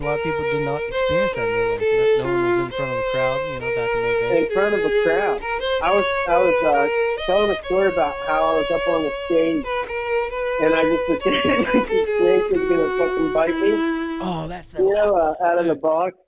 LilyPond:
\new Staff \with { instrumentName = "violin" } { \time 4/4 \tempo 4 = 134 ais'2 c''4 ais'4 | a'4 f'4 c''2 | ais'2 gis'2 | ais'8 c''8 cis''4 b'4 ais'4 |
dis''4 cis''2.~ | cis''4. b'8 ais'4 b'4~ | b'4 cis''4 b'8 a'8 gis'4 | fis'2 e'2 | }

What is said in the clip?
A lot of people did not experience that in their life. No, no one was in front of a crowd. You know, back in those days. in front of a crowd. I was I was uh, telling a story about how I was up on the stage, and I just pretended like the snake was gonna fucking bite me. Oh, that's You know, uh, out of the box.